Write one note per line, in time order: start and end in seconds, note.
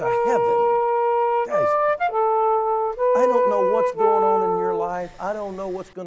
0.00 1.48 A#4
1.48 1.97 D5
1.97 2.09 F5
2.09 2.95 A4
2.96 3.94 B4
3.94 4.92 A4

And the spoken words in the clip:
a heaven. Guys, I don't know what's going on in your life. I don't know what's going